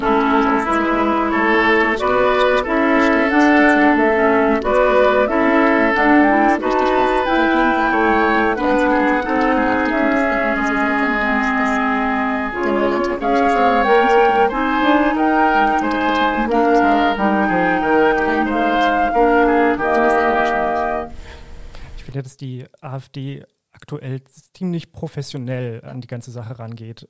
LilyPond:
<<
  \new Staff \with { instrumentName = "flute" } { \time 4/4 \tempo 4 = 91 a'4 b'4 cis''4 d''4 | e''4 fis''4 e''4 d''4 | e''4 fis''8 g''8 a''4 g''4~ | g''4 fis''2 e''4 |
dis''2. cis''4 | f''4 g''4 gis''4 g''4 | gis''4 f''4 g''2 | f''2 dis''2 | }
  \new Staff \with { instrumentName = "oboe" } { \time 4/4 e'2 a'4 b'4 | a'2. b'4 | a'2 b'2 | cis''4 b'8 gis'8 a'8 gis'4.~ |
gis'1 | cis''2 c''4 ais'4 | c''4 ais'4. gis'8 ais'8 g'8 | c''4 ais'8 gis'8 g'2 | }
  \new Staff \with { instrumentName = "clarinet" } { \time 4/4 cis'4 e'2 fis'4 | e'4 d'4~ d'16 cis'8. fis'4 | e'4 d'8 e'8 fis'4 e'4~ | e'4 d'4 dis'4. cis'8~ |
cis'4 c'2 f'4 | gis'4 ais'4 dis'2~ | dis'4 d'4 dis'2~ | dis'4 d'4 ais2 | }
  \new Staff \with { instrumentName = "bassoon" } { \time 4/4 a4 gis4 a4 b4 | cis'4 d'4 a4 b4 | cis'4 d'4 dis'4 e'4 | a4 b4 c'4 cis'4 |
gis2. cis4 | cis'8 c'8 ais4 c'8 d'8 dis'4 | gis4 ais8 gis8 g8 f8 dis4 | gis4 ais4 dis2 | }
>>